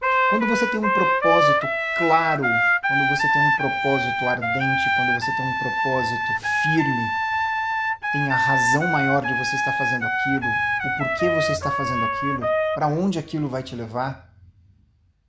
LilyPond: \new Staff \with { instrumentName = "trumpet" } { \time 4/4 \tempo 4 = 150 c''4 b'4 c''4 d''4 | e''2 f''4 g''4 | a''4 g''2 f''8 g''8~ | g''4 a''2. |
gis''4 a''2. | gis''8. a''4~ a''16 fis''4 gis''4~ | gis''4 fis''4 gis''4 fis''8 e''8 | dis''4 cis''2 dis''4 | }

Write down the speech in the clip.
Quando você tem um propósito claro quando você tem um propósito ardente, quando você tem um propósito firme, tem a razão maior de você estar fazendo aquilo, o porquê você está fazendo aquilo, para onde aquilo vai te levar,